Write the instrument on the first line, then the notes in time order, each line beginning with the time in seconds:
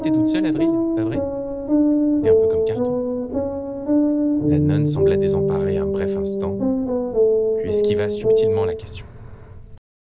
tuba
0.00 D#4
0.57 E4
1.14 C#4
1.68 D4
2.23 A3
2.75 B3
3.33 C#4
3.86 D4
4.41 D3
4.97 G3
6.59 C4
6.86 B3
7.13 A3
7.66 G#3
8.23 A3